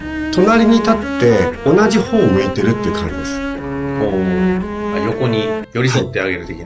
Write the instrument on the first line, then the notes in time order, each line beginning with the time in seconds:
cello
0.00 D#4
0.52 G#3
1.02 C#4
1.28 B3
1.55 A#3
2.06 C4
2.57 G#3
3.09 C#4
3.58 C#3
4.10 F#3
4.61 G#3
5.13 A3